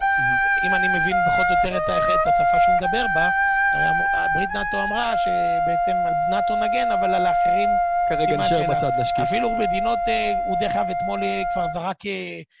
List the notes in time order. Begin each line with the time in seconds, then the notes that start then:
0.00 G5
1.10 F5
1.71 D#5
2.24 F5
2.81 G5
4.48 G#5
5.04 F5